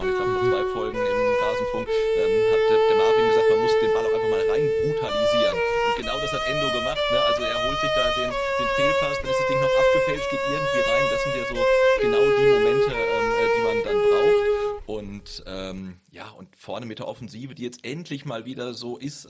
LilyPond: \new Staff \with { instrumentName = "violin" } { \time 4/4 \tempo 4 = 130 fis'2 b'2 | a'1~ | a'2. d''4 | ais'4 dis''2 d''4 |
dis''2 cis''2 | c''2 cis''2~ | cis''4 c''4 gis'2 | ais'2 gis'2 | }